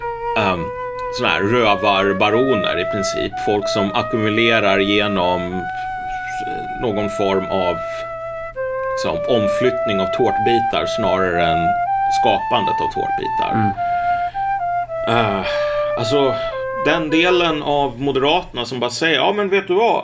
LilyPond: \new Staff \with { instrumentName = "flute" } { \time 4/4 \tempo 4 = 109 ais'4 b'2 cis''4 | dis''4 e''4 fis''8 e''8 dis''4~ | dis''4. e''8 fis''2~ | fis''8 e''2. c''8~ |
c''8 d''4 e''4 g''4 e''8~ | e''8 f''4 g''4 a''4 g''8 | a''8 g''8 f''4 g''8 f''8 e''4 | d''4 e''4 c''4 b'4 | }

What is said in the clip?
um, sådana här rövarbaroner i princip. Folk som ackumulerar genom någon form av liksom, omflyttning av tårtbitar snarare än skapandet av tårtbitar. Eh, alltså, den delen av Moderaterna som bara säger, ja men vet du vad?